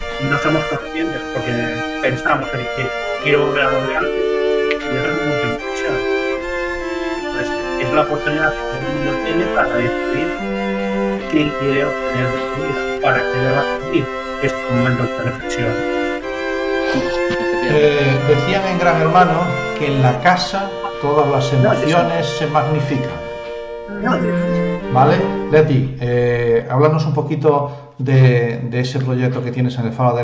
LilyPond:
<<
  \new Staff \with { instrumentName = "violin" } { \time 4/4 \tempo 4 = 75 f''4 g''2 f''4 | dis''4 d''4 f''4 g''4 | a''2 g''2 | f''2 e''4.~ e''16 f''16~ |
f''16 g''4 e''2 f''8.~ | f''16 g''4 a''4 g''8 f''8 dis''8.~ | dis''16 f''8 dis''8 d''2~ d''8.~ | d''2 c''4 ais'4 | }
  \new Staff \with { instrumentName = "violin" } { \time 4/4 d''4 dis''2 d''4~ | d''8 c''16 ais'16 a'4 d''4 c''4~ | c''4 d''2 c''4~ | c''4 b'4 c''2~ |
c''16 d''4 c''2 b'8.~ | b'16 c''2 d''4 c''8.~ | c''4~ c''16 ais'2~ ais'8.~ | ais'2~ ais'8 a'8 g'4 | }
  \new Staff \with { instrumentName = "viola" } { \time 4/4 ais'2.~ ais'8. gis'16 | g'8 a'16 g'16 fis'4 a'4 g'4 | f'2. e'4 | f'4 g'2.~ |
g'2.~ g'16 f'8.~ | f'16 g'4 f'4 d'4 g'8.~ | g'16 f'2.~ f'8.~ | f'2~ f'8 dis'8 d'4 | }
  \new Staff \with { instrumentName = "cello" } { \time 4/4 ais4 dis'2 ais4 | c'4 d'2 e'4 | f'8 e'8 d'8 c'8 ais4 c'8 a8 | d'4 g4 c'2~ |
c'16 b4 c'2 d'8.~ | d'16 e'4 f'4 b4 c'8 ais16~ | ais16 a4 ais2~ ais8.~ | ais2 f4 g4 | }
>>